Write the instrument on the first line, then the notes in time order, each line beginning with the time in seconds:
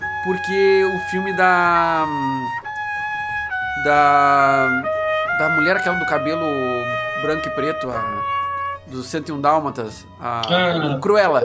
trumpet
0.00 G#5
1.74 A#5
2.64 G#5
3.50 F#5
4.38 F5
4.83 D#5
5.27 F5
5.74 F#5
6.14 D#5
7.92 C#5